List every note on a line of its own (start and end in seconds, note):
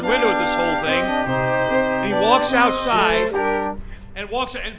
0.00 0.82 B3
0.00 0.84 D4
0.00 0.84 F5
0.06 2.90 G4
0.85 1.25 C4
0.85 1.06 C4
0.85 1.26 D#5
1.06 1.27 D4
1.25 1.67 C3
1.25 2.09 D#4
1.25 2.08 C5
1.69 2.09 C4
2.09 2.48 B3
2.09 2.50 D4
2.09 2.48 D5
2.48 2.89 C4
2.48 2.91 C4
2.48 3.10 D#5
2.90 3.29 F#3
2.90 3.33 A3
2.90 3.32 A4
3.10 3.30 C5
3.29 3.70 G3
3.29 3.73 G4
3.29 3.76 A#4
3.35 3.76 D4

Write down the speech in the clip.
window at this whole thing. And he walks outside and walks, and